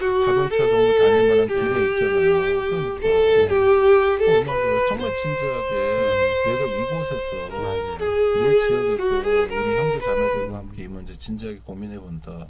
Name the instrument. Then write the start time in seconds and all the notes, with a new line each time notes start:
violin
0.00 F#4
0.50 A4
1.48 G4
3.01 A4
3.49 G4
4.19 A4
4.47 B4
4.99 C5
7.49 A#4
7.99 G#4
8.98 F#4
9.23 G#4
9.49 A#4
10.00 B4